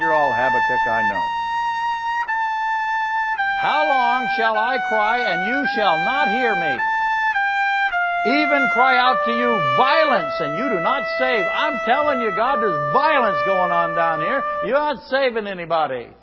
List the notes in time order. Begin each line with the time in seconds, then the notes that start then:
0.00 A5
1.13 A#5
2.27 A5
3.37 G5
4.53 F#5
5.63 G5
6.77 A5
7.34 G5
7.91 F5
9.04 D5
10.18 E5
12.45 D5